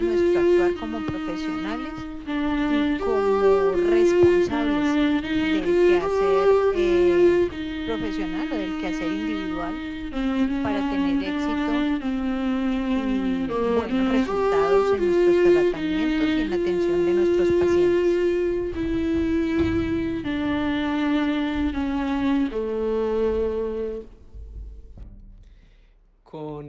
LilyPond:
\new Staff \with { instrumentName = "viola" } { \time 4/4 \tempo 4 = 80 f'4 dis'2 d'4 | g'4 f'4 d'4 dis'8 f'8 | g'4 f'4 dis'2~ | dis'4. c'8 cis'4 d'4 |
c'2 ais8 c'8 g'4 | f'4 dis'4 f'2~ | f'4 e'2 d'4~ | d'4 cis'4 a2 | }